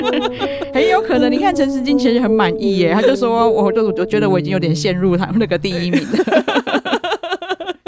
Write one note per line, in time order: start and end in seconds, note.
0.00 0.37 B3
0.40 0.75 C#4
0.75 1.12 A3
1.13 1.51 D4
1.51 1.88 C#4
1.88 2.25 B3
2.25 2.60 A3
2.60 3.34 G3
3.38 4.10 A3
4.10 4.85 D3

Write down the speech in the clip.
很有可能，你看陈时金其实很满意耶，他就说，我就我就觉得我已经有点陷入他那个第一名了，